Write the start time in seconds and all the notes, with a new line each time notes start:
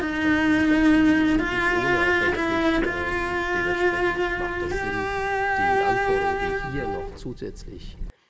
0.00 D#4
1.39 F4
2.35 E4
2.84 F4
4.71 G4